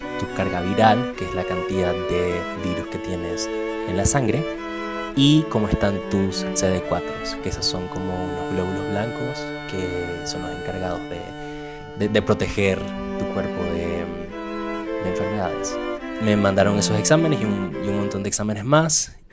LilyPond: <<
  \new Staff \with { instrumentName = "violin" } { \time 4/4 \tempo 4 = 105 fis''2 cis''4 d''4 | e''8 d''8 cis''2~ cis''8 d''8 | e''4 cis''2 d''4 | e''4 fis''2.~ |
fis''1~ | fis''2 d''2~ | d''4 e''4 c''4 d''4 | e''4 d''2 c''4 | }
  \new Staff \with { instrumentName = "violin" } { \time 4/4 b'8 cis''8 d''4 cis''4 b'4~ | b'4 a'2. | b'4 a'2.~ | a'1~ |
a'1~ | a'2 g'2~ | g'4 b'4 a'4 g'8 f'8 | e'4 a'4 g'8 f'8 e'4 | }
  \new Staff \with { instrumentName = "viola" } { \time 4/4 d'8 cis'8 b4 fis'2 | e'1~ | e'2. d'4~ | d'8 cis'8 d'2.~ |
d'1~ | d'4 c'4 b2~ | b4 e'2 d'4 | c'2 b4 g4 | }
  \new Staff \with { instrumentName = "cello" } { \time 4/4 b,4 b4 ais4 b8 a8 | gis4 a2. | gis4 a4. g8 fis8 d8 | a4 d2.~ |
d1~ | d2 g2~ | g4 gis4 a4 b4 | c'4 f4 g4 c4 | }
>>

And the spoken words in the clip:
tu carga viral, que es la cantidad de virus que tienes en la sangre, y cómo están tus CD4, que esos son como unos glóbulos blancos que son los encargados de, proteger tu cuerpo de, de, enfermedades. Me mandaron esos exámenes y un, y un montón de exámenes más.